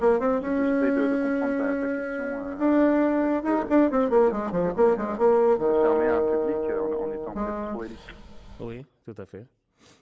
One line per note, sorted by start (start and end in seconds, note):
0.00 0.19 A#3
0.19 0.41 C4
0.41 2.56 C#4
2.58 3.43 D4
3.43 3.64 D#4
3.68 3.90 D4
3.90 4.09 C4
4.09 4.31 A#3
4.31 4.51 G#3
4.51 4.73 F3
4.76 4.96 A#3
4.96 5.18 G#3
5.18 5.58 A#3
5.58 7.31 D#3
7.34 7.77 G#3